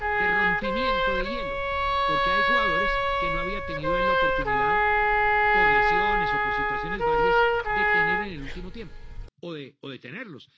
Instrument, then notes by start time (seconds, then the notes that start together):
oboe
0.00 G#4
0.62 C5
1.24 C#5
3.83 C5
4.45 G#4
6.99 A#4
7.65 G#4